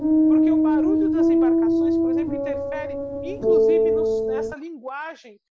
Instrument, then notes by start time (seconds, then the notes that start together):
tuba
0.00 D#4
1.13 E4
2.26 C#4
3.41 A3